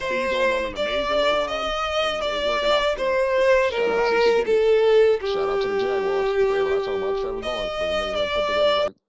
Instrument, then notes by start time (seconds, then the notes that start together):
violin
0.00 C5
0.76 D5
1.47 D#5
2.21 D5
2.97 C5
3.70 A#4
4.46 A4
5.21 G4
7.42 D#5
8.15 D5